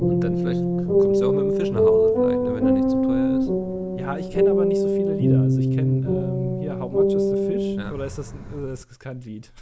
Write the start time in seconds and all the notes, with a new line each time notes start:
0.00 F3
0.88 G3
1.75 A3
2.15 B3
2.60 C4
3.47 F#3
4.34 G3
5.20 C3
6.06 F#3
6.92 G3